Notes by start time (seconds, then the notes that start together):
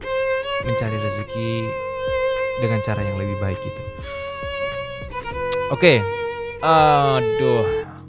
0.03 C5
0.43 C#5
0.63 C5
0.86 C#5
1.27 C5
4.03 C#5
5.11 B4
5.23 A#4
5.32 B4
5.72 A#4
6.60 B4
7.02 A4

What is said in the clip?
mencari rezeki dengan cara yang lebih baik gitu. Oke aduh